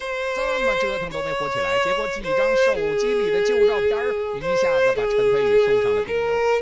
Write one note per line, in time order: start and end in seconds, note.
0.00 1.09 C5
1.11 2.21 C#5
2.24 2.75 C5
2.75 4.40 G#4
4.41 4.95 C5
4.95 6.05 G#4
6.07 6.61 A#4